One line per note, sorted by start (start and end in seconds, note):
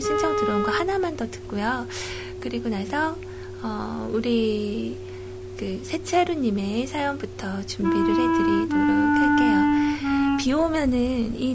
0.00 0.83 G#4
0.83 7.79 F#4
7.80 8.67 E4
8.67 9.97 D4
9.99 10.42 C#4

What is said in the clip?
신청 들어온 거 하나만 더 듣고요. 그리고 나서 어, 우리 그 세차루님의 사연부터 준비를 해드리도록 할게요. 비 오면은 이